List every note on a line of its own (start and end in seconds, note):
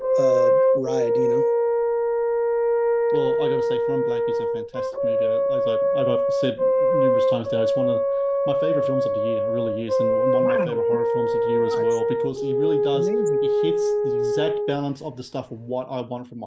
0.00 0.82 C5
0.84 4.73 A#4
4.73 4.94 C5
4.94 6.57 C#5
6.57 7.39 C5
7.43 9.87 C#5
9.87 10.68 C5
10.68 12.33 A#4
12.34 14.81 G#4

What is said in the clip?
uh ride you know? Well, I got to say, From Black is a fantastic movie. As I, I've said numerous times now, it's one of my favorite films of the year. It really is, and one of my favorite horror films of the year as Nice. well, because it really does. amazing It hits the exact balance of the stuff of what I want from a